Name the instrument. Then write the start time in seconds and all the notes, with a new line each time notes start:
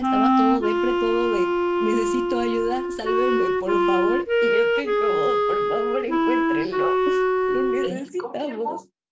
clarinet
0.01 C4
0.59 F4
3.02 F#4
3.64 F4
4.26 A#4
4.84 G#4
6.07 E4
6.69 F#4